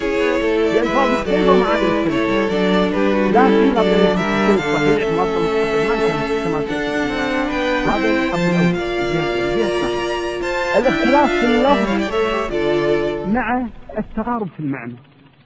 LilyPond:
<<
  \new Staff \with { instrumentName = "violin" } { \time 4/4 \tempo 4 = 144 cis''4. d''8 e''4 d''4~ | d''4 cis''4 d''4 b'4 | a'4 d''4 e''4 f''4 | e''1 |
fis''2 g''2 | a''8 g''8 f''2 ais''4~ | ais''4 a''4 g''4 f''4 | e''8 f''16 g''16 e''4 d''2 | }
  \new Staff \with { instrumentName = "violin" } { \time 4/4 gis'4 a'4 b'4 a'4 | b'4 a'2 g'8 fis'8 | e'4 a'4 ais'4 a'4~ | a'1~ |
a'2 b'4 c''4~ | c''4 d''2.~ | d''4 c''4 e''4. d''8~ | d''8 cis''16 d''16 cis''4 a'2 | }
  \new Staff \with { instrumentName = "viola" } { \time 4/4 e'2. fis'4 | e'2 d'2 | cis'4 d'2. | cis'1 |
d'2. e'4 | f'1~ | f'2 e'4 f'8 a'8 | ais'8 e'8 a'8 g'8 f'2 | }
  \new Staff \with { instrumentName = "cello" } { \time 4/4 cis'8 b8 a4 gis4 fis4 | gis4 a8 g8 fis4 g4~ | g4 fis4 g4 d4 | a1 |
d'4 c'4 b4 c'4 | f4 ais2.~ | ais4 f'4 d'8 cis'8 d'4 | g4 a4 d2 | }
>>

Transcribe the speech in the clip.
بألفاظ مختلفة ومعاني مختلفة. لكن لابد أن يثبت بسند صحيح موافق المصحف عثمان كما سيأتي بإذن الله. هذا الحرف الأول الجهة الأولى. الجهة الثانية. الاختلاف في اللفظ مع التقارب في المعنى.